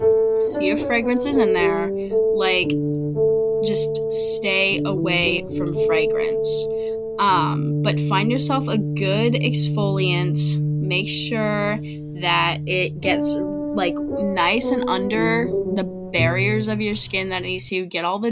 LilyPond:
\new Staff \with { instrumentName = "tuba" } { \time 4/4 \tempo 4 = 115 a4 d'8 cis'8 b8 a8 g4 | a4 d4 a2~ | a4 d8 e8 fis8 d8 a4~ | a2 d2~ |
d1~ | d1~ | d4 d'2 cis'4 | b4 e8 fis16 g16 fis4 b,4 | }